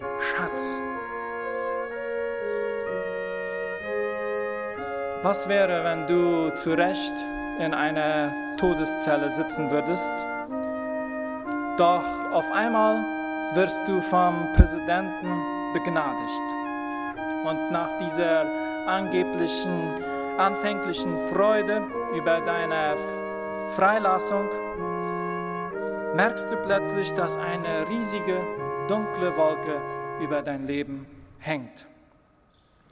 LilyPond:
<<
  \new Staff \with { instrumentName = "trumpet" } { \time 4/4 \tempo 4 = 63 cis''2. dis''4~ | dis''4 f''2 gis''4~ | gis''4 g''4 f''4 dis''4 | f''4 g''2~ g''8 gis''8 |
ais''4. gis''8 g''4 fis''4 | gis''4 f''4 dis''4 cis''4~ | cis''4 c''4 cis''4 ais'4 | dis''8 cis''8 c''4 cis''2 | }
  \new Staff \with { instrumentName = "horn" } { \time 4/4 gis'4 ais'8 c''8 cis''2 | c''4 cis''2 ais'4~ | ais'1~ | ais'1~ |
ais'1 | gis'2. ais'4~ | ais'4 gis'2 ais'4 | g'4 gis'2. | }
  \new Staff \with { instrumentName = "trombone" } { \time 4/4 f'2 ais'2 | gis'2. f'4~ | f'4 dis'4 d'4 dis'4 | f'4 dis'2. |
f'2 dis'2~ | dis'4 cis'4 dis'4 f'4 | dis'2 f'4 dis'4~ | dis'2 f'2 | }
  \new Staff \with { instrumentName = "tuba" } { \time 4/4 cis'8 c'8 ais4. gis8 fis4 | gis4 cis'2 d'4~ | d'4 dis'4 ais4 c'4 | d'4 dis'2. |
d'2 dis'2 | c'4 cis'4 c'4 ais8 gis8 | g4 gis4 f4 g4 | dis4 gis4 cis2 | }
>>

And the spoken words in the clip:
Schatz. Was wäre, wenn du zu Recht in einer Todeszelle sitzen würdest, doch auf einmal wirst du vom Präsidenten begnadigt. Und nach dieser angeblichen anfänglichen Freude über deine Freilassung merkst du plötzlich, dass eine riesige dunkle Wolke über dein Leben hängt.